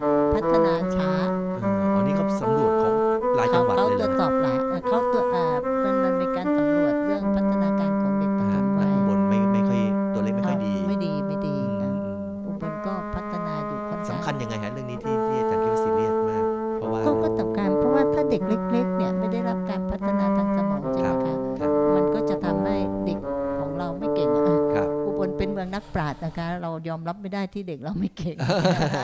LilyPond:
\new Staff \with { instrumentName = "bassoon" } { \time 4/4 \tempo 4 = 75 d8 e8 fis4 g4 a4 | b4 c'4 b4 c'4 | d'4 g2.~ | g2.~ g8. gis16~ |
gis2~ gis8. a4~ a16~ | a4 a,4 d4 fis4~ | fis4 g4 c4 d4 | g,4 cis4 d2 | }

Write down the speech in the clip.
พัฒนาช้าเอออ๋อนี่เขาสำรวจของรายจังหวัดเขาเลยตเหรรวอจฮะสอบหลายเอ่อเขาตัวอ่ามันมันมีการสำรวจเรื่องพัฒนาการของเด็กปฐฮะมและวัยอุบลไม่ไม่ค่อยตัวเลขไม่ค่อยดีอ่าไม่ดีไม่ดีอืมค่ะอืมอุบลก็พัฒนาอยู่ค่อนข้างสำคัญยังไงฮะเรื่องนี้ที่ที่อาจารย์คิดว่าซีเรียสมากเพ ราะว่าก็อะไรก็สำคัญเพราะว่าถ้าเด็กเล็ก ๆ เนี่ยไม่ได้รับการพัฒนาทางสมองใช่ไหมคะครับมันก็จะทำให้เด็กของเราไม่เก่งอะครับอุบลเป็นเมืองนักปราชญ์นะคะ เรายอมรับไม่ได้ที่เด็กเราไม่เก่ง